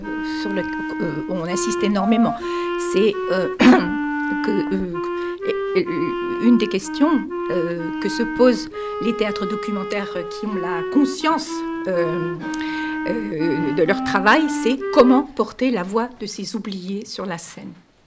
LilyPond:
\new Staff \with { instrumentName = "clarinet" } { \time 4/4 \tempo 4 = 126 dis'2. f'4 | ais4 f'4. fis'4 f'16 dis'16 | d'2~ d'16 f'4 g'8.~ | g'16 f'2 dis'4 f'8.~ |
f'16 dis'2 gis'4.~ gis'16~ | gis'2 fis'4. dis'8 | e'4 f'4 dis'2 | d'4 c'4 d'4 g'4 | }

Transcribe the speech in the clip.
sur lequel euh, on insiste énormément. C'est euh, que euh, une des questions que se posent les théâtres documentaires qui ont la conscience de leur travail, c'est comment porter la voix de ces oubliés sur la scène.